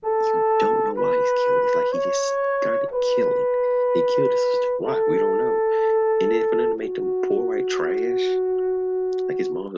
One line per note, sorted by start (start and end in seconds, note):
0.03 0.96 A4
0.96 1.92 B4
1.92 2.89 C#5
2.91 4.84 B4
4.84 6.77 A4
6.80 9.68 F#4